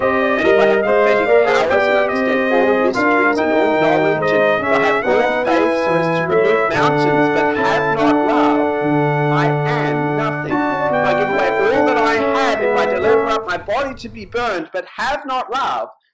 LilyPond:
<<
  \new Staff \with { instrumentName = "trumpet" } { \time 4/4 \tempo 4 = 143 dis''2 f''2 | g''4 dis''2 f''4 | g''2 dis''4 e''4 | fis''4 gis''2 e''4 |
fis''2 a''4 fis''4~ | fis''1~ | fis''4 a''4 g''2 | fis''4 e''2. | }
  \new Staff \with { instrumentName = "horn" } { \time 4/4 c''8 d''8 dis''2 d''8 c''8 | d''4 c''2 ais'4~ | ais'2 c''4 gis'4 | b'2. cis''4 |
a'1~ | a'1~ | a'4 d''8 d'16 d''4~ d''16 a'4~ | a'2 b'4 a'4 | }
  \new Staff \with { instrumentName = "trombone" } { \time 4/4 g'4 ais'4 c''4 ais'8 gis'8 | g'2 gis'4 f'4 | dis'2. cis'4 | dis'4 e'2. |
d'2 e'4 d'4~ | d'1~ | d'4 fis'2 e'4 | d'4 cis'4 b4 cis'4 | }
  \new Staff \with { instrumentName = "tuba" } { \time 4/4 c'4 g4 gis4 ais4 | b4 c'2 d'4 | dis'4 dis4 gis4 cis'4 | b4 e'4 e4 a4 |
d4 d'4 cis'4 d'4~ | d'4 d2.~ | d4 d'8 cis'8 b4 cis'4 | d'4 cis'4 gis4 a4 | }
>>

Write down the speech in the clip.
And if I have prophetic powers and understand all mysteries and all knowledge, and if I have all faith so as to remove mountains, but have not love, I am nothing. If I give away all that I have, if I deliver up my body to be burned, but have not love,